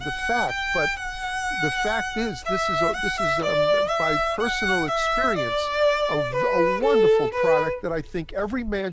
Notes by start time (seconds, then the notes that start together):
0.00 F#5
0.48 G5
0.96 F#5
2.45 E5
2.94 F#5
3.17 E5
3.42 D5
3.88 E5
4.39 F#5
4.88 E5
5.35 D5
6.32 B4
6.82 A4
7.31 B4